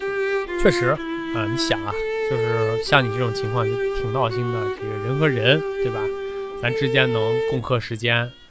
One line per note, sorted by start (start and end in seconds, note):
0.00 0.47 G4
0.47 0.94 F4
0.96 1.90 E4
1.90 2.85 A4
2.86 4.29 G4
4.29 4.77 F#4
4.78 6.66 G4
6.66 7.59 A4